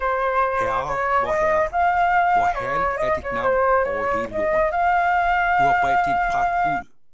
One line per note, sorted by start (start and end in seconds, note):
0.00 0.86 C5
0.86 1.25 C#5
1.25 1.68 D#5
1.71 2.54 F5
2.54 2.97 C#5
2.97 3.18 D#5
3.23 3.42 C#5
3.42 3.84 C5
3.84 4.27 C#5
4.31 4.71 D#5
4.71 6.82 F5